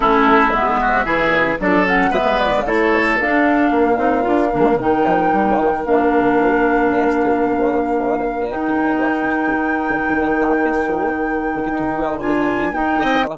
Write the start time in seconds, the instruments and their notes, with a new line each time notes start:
0.00 bassoon A3, clarinet C#4, oboe E4, flute A4
0.51 bassoon G#3, clarinet B3, flute E5
0.81 oboe F#4
1.04 bassoon E3, clarinet E4, oboe G#4
1.59 bassoon F#3, clarinet D4, oboe A4, flute D5
1.85 clarinet C#4, flute F#5
2.10 bassoon G#3, clarinet B3, oboe B4, flute E5
2.38 flute D5
2.65 bassoon A3, clarinet E4, oboe A4, flute C#5
3.20 bassoon D4, clarinet D4, flute F5
3.70 bassoon A#3, oboe A#4
3.95 bassoon C4, clarinet D#4
4.21 bassoon D4, clarinet F4
4.50 bassoon A#3, clarinet D4
4.79 bassoon D#3, clarinet D#4, flute G5
5.06 bassoon F3
5.32 bassoon G3
5.58 bassoon D#3
5.84 bassoon A#3, clarinet D4, flute F5
8.48 clarinet D#4, bassoon D#4, flute G5
10.11 bassoon D#3
11.70 bassoon D#4
12.19 bassoon D4, clarinet F4, flute G#5
12.72 clarinet D#4, bassoon D#4, flute G5
12.99 bassoon C4, oboe D#5